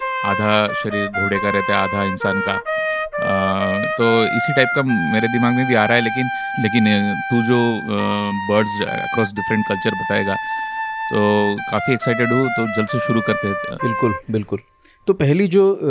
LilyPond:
\new Staff \with { instrumentName = "trumpet" } { \time 4/4 \tempo 4 = 135 c''4. d''8 dis''8 f''8 c''4~ | c''4 ais'4 dis''4 d''4 | dis''4 f''2 g''4~ | g''1~ |
g''2 ais''2 | g''4 a''2.~ | a''2 g''8 f''8 e''4 | f''8 e''8 d''2 c''4 | }